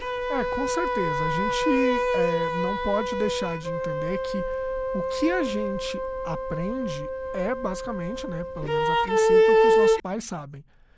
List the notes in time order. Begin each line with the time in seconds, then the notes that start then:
0.00 B4
3.63 C5
8.66 A#4
9.07 A4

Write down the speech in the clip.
É, com certeza. A gente é, não pode deixar de entender que o que a gente aprende é basicamente, né, pelo menos a princípio, o que os nossos pais sabem.